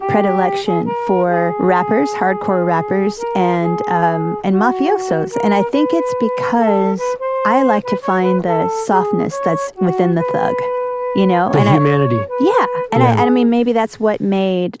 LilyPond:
\new Staff \with { instrumentName = "saxophone" } { \time 4/4 \tempo 4 = 142 g'4. gis'8 ais'4 gis'4~ | gis'2.~ gis'8 ais'8~ | ais'8 gis'2 fis'4.~ | fis'8 ais'4 b'2 a'8~ |
a'8 b'8 c''4. b'8 cis''8 b'8 | a'4 gis'4 cis''4 fis'4 | b'2. cis''4~ | cis''4 b'4. a'8 gis'4 | }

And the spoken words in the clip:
predilection for rappers, hardcore rappers, and um, and mafiosos, and I think it's because I like to find the softness that's within the thug. You know, the and I, humanity? yeah, and Yeah. I, and I mean maybe that's what made